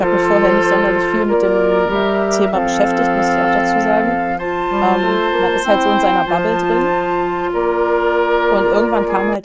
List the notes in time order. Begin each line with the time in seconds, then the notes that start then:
0.00 F3 F4 A4 C5
1.27 A#3 A#4 D5
1.87 G3 G4 E5
2.50 F3 C4 A4 F5
4.38 F4 C5 A5
4.70 G3
5.01 A3
5.31 A#3
5.62 C4 E4 G5
6.25 F3 F4 A5
7.52 A#3 A#4 D5
9.07 G#4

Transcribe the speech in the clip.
habe mich vorher nicht sonderlich viel mit dem Thema beschäftigt, muss ich auch dazu sagen. Ähm, man ist halt so in seiner Bubble drin. Und irgendwann kam halt